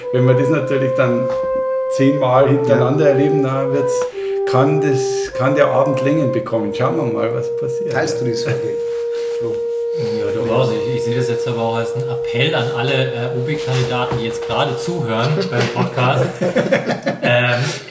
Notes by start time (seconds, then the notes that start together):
0.00 B4
0.58 C5
2.35 A4
2.91 G4
3.52 B4
4.12 G4
5.31 C5
6.49 A#4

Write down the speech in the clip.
wenn wir das natürlich dann zehnmal hintereinander ja. erleben, dann wird's, kann, das, kann der Abend Längen bekommen. Schauen wir mal, was passiert. Teilst du die Sorge, Flo? Ja, durchaus. Ich, ich sehe das jetzt aber auch als einen Appell an alle äh, OB-Kandidaten, die jetzt gerade zuhören beim Podcast. ähm,